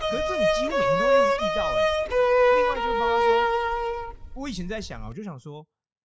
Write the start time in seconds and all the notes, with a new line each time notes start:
0.00 D#5
0.70 C#5
1.38 D#5
2.10 B4
2.74 A#4